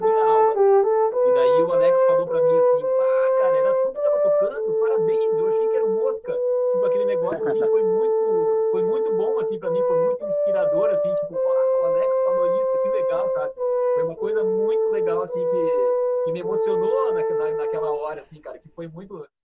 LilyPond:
\new Staff \with { instrumentName = "horn" } { \time 4/4 \tempo 4 = 106 a'4 g'8 a'8 b'4 c''4 | b'4 c''2 d''4 | a'2. b'4~ | b'4 a'2.~ |
a'4 b'4 d''2 | c''1 | b'4 a'2 b'4~ | b'4 a'2. | }